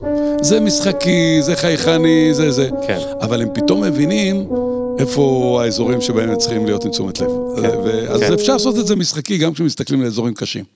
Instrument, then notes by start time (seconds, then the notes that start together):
tuba
0.02 D4
0.88 C#4
1.79 B3
2.69 C#4
3.56 D4
3.99 C#4
4.49 B3
5.39 C#4
5.82 B3
6.26 A#3
7.18 B3
7.61 A#3
8.07 G#3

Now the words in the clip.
זה משחקי, זה חייכני, זה זה. כן. אבל הם פתאום מבינים איפה האזורים שבהם הם צריכים להיות עם תשומת לב. כן, אז כן. אפשר לעשות את זה משחקי גם כשמסתכלים לאזורים קשים.